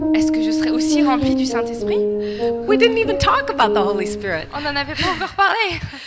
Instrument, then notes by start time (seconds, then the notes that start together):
tuba
0.00 D#4
0.90 D4
1.19 C4
1.49 A#3
1.79 G#3
2.38 A#3
2.68 C4
3.04 C#4
3.60 G#3